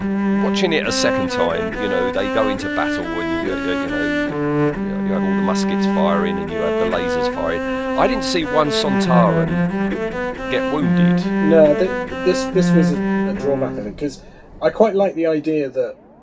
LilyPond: \new Staff \with { instrumentName = "cello" } { \time 4/4 \tempo 4 = 139 g2 c'4 b8 a8 | b4 c'4 d'4 e'4 | cis'4 d'4 d4 g4~ | g2. a4 |
b4 c'2~ c'8 b8 | a8 g8 f8 e8 f8 g8 a8 b8 | c'4 f4 g4 a8 b8 | c'4 f4 g4 c4 | }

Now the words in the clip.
watching it a second time, you know, they go into battle and you Yeah. you, you know you, you have all the muskets firing and you have the lasers firing. I didn't see one Sontaran get wounded. No, th- this this was a, a drawback, I think, because I quite like the idea that